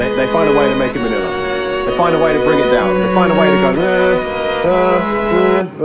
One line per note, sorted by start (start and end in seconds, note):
0.00 0.94 G#3
0.00 0.95 G#4
0.00 0.93 B4
0.00 0.93 D#5
0.93 1.87 A#3
0.93 4.70 F#4
0.93 2.33 C#5
0.93 1.87 F#5
1.87 2.80 B3
1.87 2.81 D#5
2.33 3.26 B4
2.80 3.73 F#3
2.80 3.75 C#5
3.26 3.72 A#4
3.74 4.21 B3
3.74 5.61 B4
3.74 4.69 D#5
4.21 4.68 A#3
4.69 5.61 G#3
4.69 5.61 G#4
4.69 5.61 E5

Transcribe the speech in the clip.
they, they find a way to make it manila. They find a way to bring it down. They find a way to go, uh, uh, uh,